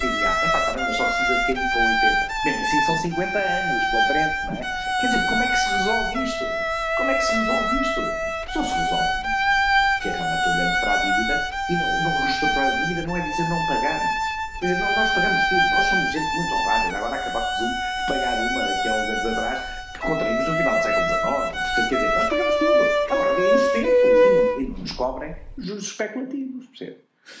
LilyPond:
\new Staff \with { instrumentName = "violin" } { \time 4/4 \tempo 4 = 78 e''4 f''4 g''4 a''4 | g''2 fis''2 | e''2. fis''4 | g''4 fis''2 g''4~ |
g''4 a''2 g''4~ | g''4 a''4 fis''2~ | fis''2 e''2 | fis''8 e''8 d''4 cis''4 b'4 | }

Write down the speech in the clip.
Diria, é pá, está bem, mas só precisa de cair para 80. Mesmo assim são 50 anos pela frente, não é? Quer dizer, como é que se resolve isto? Como é que se resolve isto? Só se resolve de uma maneira que é realmente olhando para a dívida e não, não reestruturar a dívida não é dizer não pagarmos. Quer dizer, nós pagamos tudo, nós somos gente muito honrada. Agora acabamos de pagar uma, que há uns anos atrás, que contraímos no final do século XIX. Portanto, quer dizer, nós pagamos tudo. Agora deem-nos tempo e não, e não nos cobrem juros especulativos, percebe?